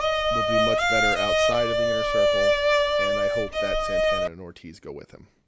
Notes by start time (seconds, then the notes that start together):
0.00 D#5
0.78 F5
1.15 D#5
1.54 D5
3.52 D#5